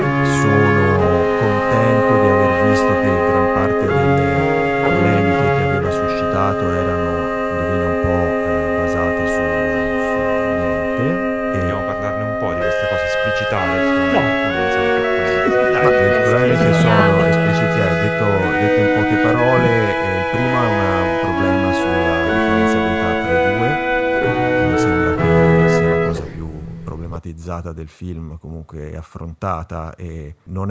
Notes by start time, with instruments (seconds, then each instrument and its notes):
0.00 double bass C#3, cello F4, clarinet G#4, trumpet C#5
0.99 double bass G#3, cello C4, trumpet D#5
3.88 double bass C#3, cello C#4, trumpet F5
4.36 double bass D#3
4.88 double bass F3
5.35 double bass C#3
5.82 double bass G#3, cello C4, trumpet D#5
12.59 cello G#4, clarinet C5
13.54 double bass C#4, clarinet C#5, trumpet E5
14.50 double bass A#3, cello F#4, trumpet F#5
15.02 trumpet E5
15.49 double bass B3, clarinet B4, trumpet D#5
16.46 double bass E3, cello G#4, trumpet E5
18.40 double bass B3, cello D#4, trumpet F#5
19.37 double bass E4, cello E4, trumpet G#5
20.35 double bass D#4
21.31 double bass C#4, clarinet C#5
21.78 double bass B3
22.27 double bass A3, trumpet F#5
23.25 double bass B3, clarinet B4
24.23 double bass B2, cello D#4
24.70 clarinet A4
25.17 double bass E3, cello B3, clarinet G#4, trumpet E5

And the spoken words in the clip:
Sono contento di aver visto che gran parte delle polemiche che aveva suscitato erano, indovina un po', eh, basate su, su niente Vogliamo parlarne un po' di queste cose, esplicitare, perché magari no. qualcuno non sa di che polemiche Dai. Ma le polemiche sono esplicite, eh, detto, detto, in poche parole, mm. eh, il primo è una, un problema sulla differenza d'età tra i due, che mi sembra che sia la cosa più problematizzata del film, comunque affrontata e non